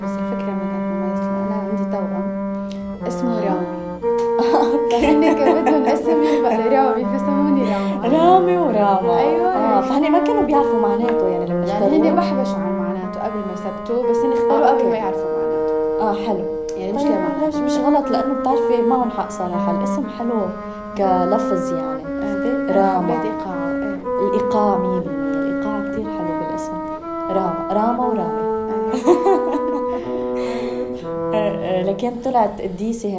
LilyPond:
\new Staff \with { instrumentName = "bassoon" } { \time 4/4 \tempo 4 = 60 g2. f4 | ais4 a4 ais8 a8 g4 | f4 ais8 c'8 d'8 ais8 dis8 f8 | g4 gis4 ais4 dis4~ |
dis4 dis'8 d'8 c'8 ais8 gis8 g8 | gis4 c'4 cis'4 dis'8 cis'8 | b4 cis'4 dis'4 e'4 | a4 b4 b,4 e4 | }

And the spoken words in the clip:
بس الفكرة ما كانت مميز لأنه أنا عندي توأم اسمه رامي. فهن كان بدهم اسم يلبق لرامي فسموني راما رامي وراما أيوة. آه فهني ما كانوا بيعرفوا معناته يعني لما يعني اختاروه. هن بحبشوا عن معناته قبل ما يثبتوه بس هن اختاروه آه، قبل. ما يعرفوا معناته. آه حلو. يعني مش طيب ليش مش غلط لأنه بتعرفي معهم حق صراحة. الاسم حلو كلفظ يعني عرفتي؟ إيه. أنا حبيت راما إيقاعه. إيه. الإيقاع 100% الإيقاع كتير حلو بالاسم. راما. راما ورامي. إيه. لكن طلعت قديسة